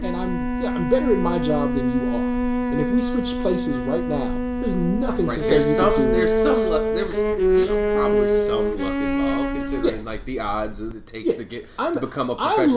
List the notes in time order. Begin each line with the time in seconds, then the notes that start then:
0.00 B3
5.40 A3
7.12 G#3
7.37 F#3
7.66 G#3
8.78 C#4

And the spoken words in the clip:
and I'm yeah, I'm better at my job than you are. And if we switch places right now, there's nothing to Right? say you some. can do. There's some luck. There was, you know, probably some luck involved, considering Yeah. like the odds that it takes Yeah, to get I'm, to become a professional I'm